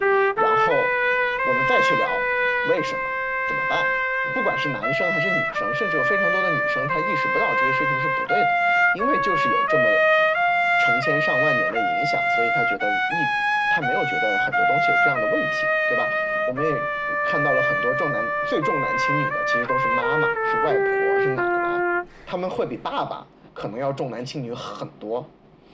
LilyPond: \new Staff \with { instrumentName = "trumpet" } { \time 4/4 \tempo 4 = 87 g'8 a'8 b'4 c''4 b'4 | c''2. e''4 | d''2 c''2 | f''4 cis''4 dis''4 f''4 |
dis''4 f''4. fis''8 gis''4 | fis''4 f''4 dis''2 | d''2. c''4 | d''8 c''8 ais'8 a'8 g'4 f'4 | }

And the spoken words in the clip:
然后我们再去聊为什么怎么办。不管是男生还是女生，甚至有非常多的女生，她意识不到这个事情是不对的，因为就是有这么成千上万年的影响，所以她觉得一她没有觉得很多东西有这样的问题，对吧？我们也看到了很多重男最重男轻女的，其实都是妈妈、是外婆、是奶奶，他们会比爸爸可能要重男轻女很多。